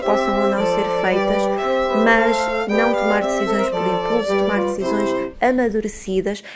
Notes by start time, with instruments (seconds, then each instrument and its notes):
0.00 bassoon C4, saxophone G4, horn C5, violin E5
0.56 bassoon F3, saxophone A4, violin D5
1.07 bassoon G3, saxophone G4, horn B4
1.57 bassoon C4, horn C5, violin E5
1.87 bassoon B3
2.14 bassoon A3, saxophone A4, violin F5
2.67 bassoon B3, saxophone G4, horn D5, violin G5
2.93 violin F5
3.20 bassoon C4, violin E5
3.45 saxophone A4, horn C5
3.55 saxophone A#4
3.71 bassoon F3, saxophone A4, violin D5
4.24 bassoon G3, saxophone G4, horn B4
4.51 saxophone F4
4.77 bassoon C3, saxophone E4, horn G4, violin C5